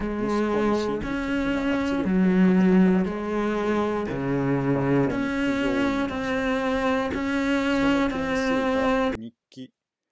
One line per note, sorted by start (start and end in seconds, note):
0.00 1.01 G#3
1.03 2.04 C#4
2.04 3.05 F#3
3.05 4.07 G#3
4.08 5.10 C#3
5.10 6.09 C#4
6.09 7.10 C4
7.14 8.10 C#4
8.10 9.12 C4